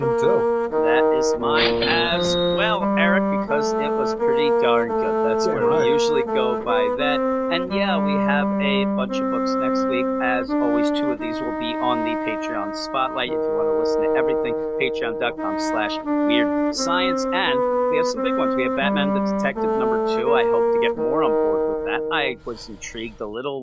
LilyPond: \new Staff \with { instrumentName = "bassoon" } { \time 4/4 \tempo 4 = 86 ais4 dis4 ais,4 f4 | g4 a4 ais4 a4 | ais4 a8 b8 c'4 g4~ | g4 c'2 d'4 |
dis'2. dis4~ | dis2 dis'4 d'4 | c'4 b4 c'4 g4 | a4 ais4 dis2 | }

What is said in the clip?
number two. That is mine as well, Eric, because it was pretty darn good. That's Yeah, where right. we usually go by that. And yeah, we have a bunch of books next week. As always, two of these will be on the Patreon spotlight. If you want to listen to everything, patreon.com slash weird science. And we have some big ones. We have Batman the Detective number two. I hope to get more on board with that. I was intrigued a little